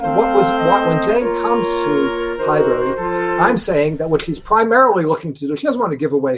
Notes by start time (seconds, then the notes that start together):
0.00 A3 C4 C5 F5
0.58 D#5
1.18 A#3 F4 A#4 C#5
2.37 D#3 F#4 C5
2.96 F3 F4 A4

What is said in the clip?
What was what when Jane comes to Highbury, I'm saying that what she's primarily looking to do, she doesn't want to give away